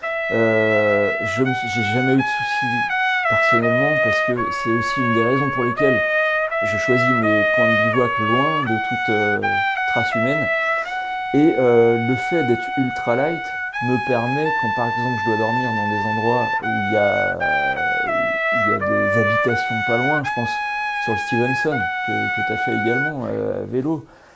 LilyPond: \new Staff \with { instrumentName = "trumpet" } { \time 4/4 \tempo 4 = 83 e''2 fis''4 gis''4 | fis''8 e''8 dis''4 cis''2 | dis''4 e''4 dis''4 cis''4 | fis''4 g''8 fis''8 e''4 fis''4~ |
fis''2. gis''4 | a''2. fis''4 | g''8 fis''8 e''4 d''4 fis''4 | gis''2 fis''2 | }